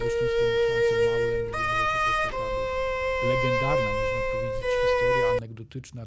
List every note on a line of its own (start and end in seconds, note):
0.00 1.53 A#4
1.53 2.30 D#5
2.31 4.62 C5
4.62 5.38 B4